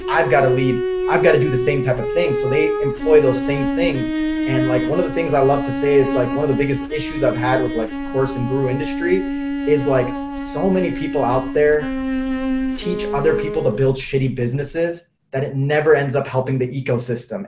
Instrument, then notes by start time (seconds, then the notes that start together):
viola
0.00 F#4
1.97 G#4
2.99 C#4
3.94 D#4
4.92 C#4
6.89 D#4
7.88 C#4
11.79 C4
12.81 G#3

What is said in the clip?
I've got to lead, I've got to do the same type of thing. So they employ those same things. And like one of the things I love to say is like one of the biggest issues I've had with like the course and guru industry is like so many people out there teach other people to build shitty businesses that it never ends up helping the ecosystem.